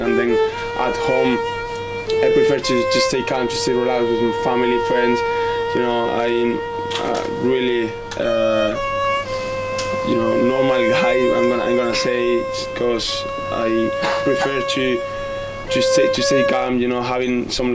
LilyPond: \new Staff \with { instrumentName = "violin" } { \time 4/4 \tempo 4 = 115 g'8 a'8 ais'2. | a'4 c''4 ais'2~ | ais'1~ | ais'2.~ ais'8. dis''16~ |
dis''8. cis''4 c''2~ c''16~ | c''1~ | c''4 cis''2.~ | cis''2 c''4 cis''4 | }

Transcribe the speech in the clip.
and then at home I prefer to, to stay calm, to stay relaxed with my family, friends. You know, I'm uh, really, uh, you know, normal guy. I'm gonna I'm gonna say because I prefer to to stay to stay calm. You know, having some